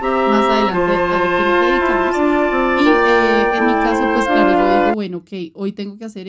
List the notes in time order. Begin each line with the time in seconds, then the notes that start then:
0.00 C4 G4 E5 A#5
0.70 F3 F4 C5 A5
1.42 F4
1.79 E4
2.12 D4 D5
2.50 C4
2.84 A#3 G5
3.54 A3 E4
3.90 C5
4.25 D4 F4 F5
4.57 B4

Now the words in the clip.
más adelante a lo que nos dedicamos. Y eh, en mi caso, pues claro, yo digo, bueno, ok, hoy tengo que hacer